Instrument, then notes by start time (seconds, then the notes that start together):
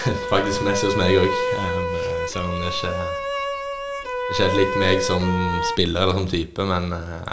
violin
0.00 B4
2.33 C#5
4.04 B4
5.20 A#4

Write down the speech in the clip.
Faktisk Messi hos meg òg. selv om det ikke det skjedde litt med meg som spiller eller som type, men eh,